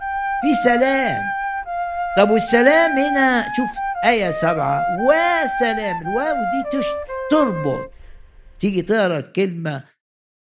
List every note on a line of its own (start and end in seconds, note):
0.00 0.41 G5
0.41 0.80 F5
0.80 1.64 G5
1.65 2.47 F5
2.47 3.30 G5
3.30 3.72 G#5
3.75 3.94 G5
3.94 4.15 F5
4.20 4.56 D#5
4.56 4.97 F5
4.97 5.80 G5
5.80 6.01 A5
6.04 6.23 G5
6.23 6.64 F5
6.64 7.05 D5
7.07 7.91 C5